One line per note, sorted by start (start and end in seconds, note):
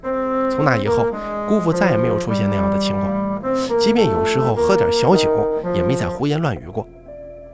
0.03 0.85 C4
0.85 1.11 A#3
1.11 1.68 G#3
1.70 2.26 F3
2.27 3.40 G3
3.41 3.68 C4
3.68 3.96 A#3
3.96 4.52 A3
4.55 5.09 A#3
5.09 5.62 D#3
5.62 6.19 F3